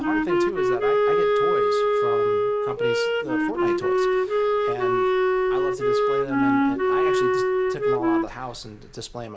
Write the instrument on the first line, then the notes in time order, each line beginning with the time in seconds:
clarinet
0.00 D#4
0.26 F4
0.52 F#4
0.77 G#4
2.77 A#4
3.25 D#4
3.54 F4
3.79 F#4
4.26 G#4
4.77 F#4
5.77 G#4
6.26 C#4
6.75 F#4
7.78 G#4
7.99 E4